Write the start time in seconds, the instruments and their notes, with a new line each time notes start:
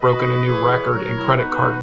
0.00 bassoon B3, clarinet F#4, oboe B4, flute D#5
0.44 bassoon E3, clarinet G#4, flute C#5
0.92 bassoon F#3, clarinet F#4, oboe A#4
1.14 clarinet E4
1.36 bassoon B2, clarinet D#4, oboe F#4, flute B4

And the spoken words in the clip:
broken a new record in credit card